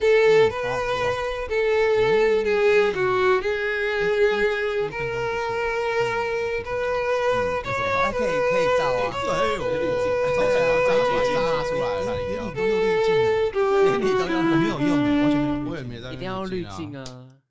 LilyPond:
\new Staff \with { instrumentName = "violin" } { \time 4/4 \tempo 4 = 122 a'4 b'2 a'4~ | a'4 gis'4 fis'4 gis'4~ | gis'2 ais'2~ | ais'4. b'2 cis''8~ |
cis''8 b'2 cis''4 b'8~ | b'1~ | b'4. a'2 g'8~ | g'8 fis'8 e'4 d'2 | }